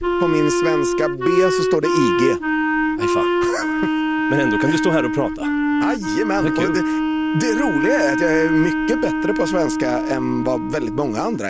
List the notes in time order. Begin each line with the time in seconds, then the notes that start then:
0.01 F4
1.18 F#4
1.81 F4
2.39 D#4
2.97 F4
3.56 D#4
5.38 D4
5.99 D#4